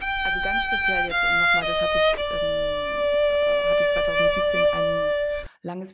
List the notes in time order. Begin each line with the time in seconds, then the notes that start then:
0.00 G5
1.10 F5
1.61 D#5
2.17 D5